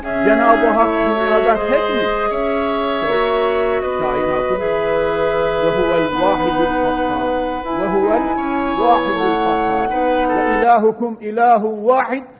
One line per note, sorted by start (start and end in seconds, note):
0.00 0.38 C#4
0.00 0.77 C#4
0.00 0.78 G#4
0.00 1.55 E5
0.41 0.75 D#4
0.75 1.53 A3
0.75 1.13 E4
0.75 1.53 C#5
1.15 1.53 F#4
1.53 2.30 G#3
1.53 3.07 G#4
1.53 2.29 C5
1.53 2.31 D#5
2.30 3.06 C#4
2.30 3.81 C#5
2.30 3.81 E5
3.06 3.81 A#3
3.06 4.57 F#4
3.81 4.58 B3
3.81 8.36 B4
3.81 4.57 D#5
4.57 6.09 E3
4.57 6.09 G#4
4.57 6.10 E5
6.09 7.61 B3
6.09 7.62 D#4
6.09 7.64 F#5
7.62 9.89 E4
7.62 8.00 E4
7.62 9.16 G#5
8.00 8.37 D#4
8.36 8.75 C#4
8.36 9.88 C#5
8.76 9.13 B3
9.13 9.89 A3
9.13 10.64 F#5
9.89 10.64 B3
9.89 10.64 D#4
9.89 10.27 B4
10.28 10.64 A4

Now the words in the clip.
Cenab-ı Hak dünyada tek mi? Tek. Kainatın ve huvel vahidül kahhar ve huvel vahidül kahhar ve ilahukum ilahun vahid.